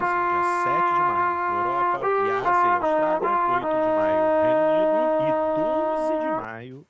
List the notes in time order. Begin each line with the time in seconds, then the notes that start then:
0.00 F4
2.02 G4
2.44 F4
2.81 D#4
3.23 F4
3.61 D#4